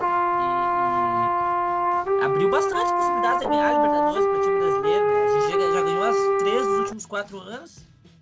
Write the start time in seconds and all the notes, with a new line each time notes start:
0.00 F4
2.05 G4
2.73 F4
3.47 D4
4.14 G4
4.82 G#4
5.51 G4